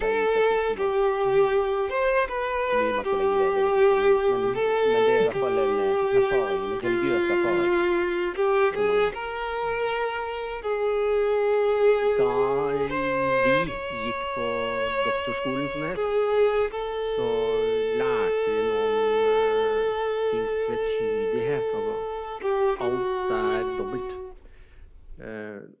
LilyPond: \new Staff \with { instrumentName = "violin" } { \time 4/4 \tempo 4 = 79 a'4 g'4. c''8 b'4 | g'2 a'4 g'4~ | g'4 f'2 g'8 gis'8 | ais'2 gis'2~ |
gis'4 c''4 cis''2~ | cis''4 gis'4 a'2~ | a'1~ | a'4. g'8 fis'2 | }